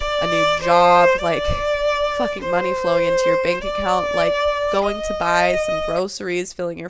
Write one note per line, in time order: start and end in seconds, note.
0.00 0.60 D5
0.60 1.18 C5
1.18 2.38 D5
2.41 3.61 C5
3.61 4.81 D5
4.82 6.00 D#5